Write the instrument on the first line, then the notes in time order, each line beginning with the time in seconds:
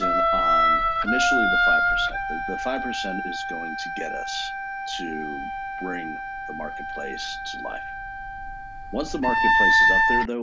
oboe
0.00 E5
1.05 F5
2.11 G5
9.22 A5